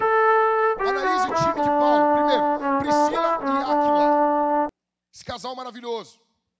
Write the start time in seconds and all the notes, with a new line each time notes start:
0.00 A4
0.79 G4
1.02 F#4
1.30 E4
1.56 D4
2.59 C#4
2.85 D4
3.14 E4
3.40 C#4
3.66 D4